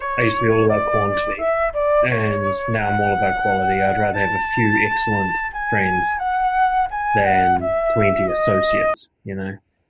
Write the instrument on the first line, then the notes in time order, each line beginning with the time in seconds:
flute
0.00 C#5
0.68 D5
1.38 E5
1.73 D5
2.09 C#5
2.77 F#5
4.13 A5
5.52 G#5
6.18 F#5
6.91 G#5
7.24 F#5
7.60 E5
8.28 D#5